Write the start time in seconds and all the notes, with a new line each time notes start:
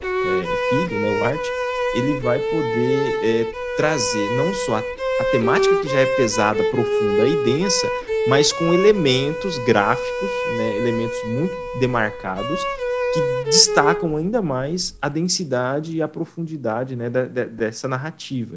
0.02 F#4
0.43 B4
0.88 A#4
1.32 B4
2.21 A4
3.52 B4
4.98 C5
5.41 G4
5.85 C5
6.30 B4
6.53 A4
6.73 G#4
7.60 B4
8.07 A4
8.49 C#5
8.92 B4
12.36 C#5
12.78 B4
13.44 A4
13.66 G#4